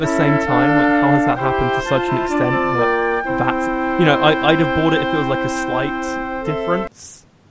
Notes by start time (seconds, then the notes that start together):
0.00 C#4 E4 A4 E5
0.45 D4 F5
1.35 E4 G4 C5 G5
1.84 F4 A5
2.06 E4
2.29 D4 D5
2.50 C4
2.75 A#3 G5
3.22 C4 E4 C5
6.41 A4 E5